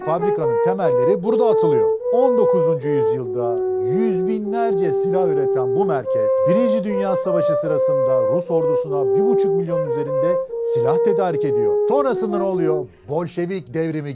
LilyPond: \new Staff \with { instrumentName = "horn" } { \time 4/4 \tempo 4 = 149 fis'8 gis'8 ais'4 b'4 a'4~ | a'4 b'2 a'4 | fis'2. g'4~ | g'2. c''4~ |
c''4 b'8 c''8 d''4 c''4~ | c''4 b'4 g'2 | c''8 ais'8 c''4 ais'2 | gis'2 fis'8 f'8 fis'4 | }